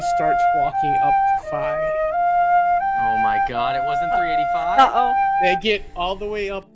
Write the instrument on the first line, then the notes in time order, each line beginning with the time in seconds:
flute
0.00 F5
0.71 G5
1.42 D#5
2.11 F5
2.79 G5
3.52 F5
4.93 G5